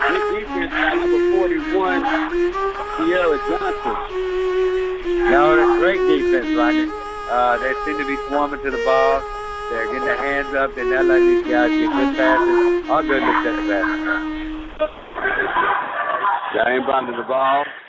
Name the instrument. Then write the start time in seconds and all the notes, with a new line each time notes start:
viola
0.00 G#4
0.46 C#4
0.71 D#4
0.90 F4
1.60 D#4
1.85 C#4
2.04 D#4
2.30 F4
2.52 G4
2.74 G#4
4.09 F#4
5.04 F4
5.94 F#4
6.18 F4
6.42 D#4
6.87 G#4
8.71 A#4
9.16 G#4
10.78 F#4
10.97 F4
11.44 D#4
11.90 C#4
12.12 D#4
12.37 F4
12.83 D#4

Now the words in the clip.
Good defense by number 41, Sierra Johnson. No, that's great defense, Rodney. Uh, they seem to be swarming to the ball. They're getting their hands up. They're not letting these guys get good passes or good looks at the basket. Got inbounded the ball.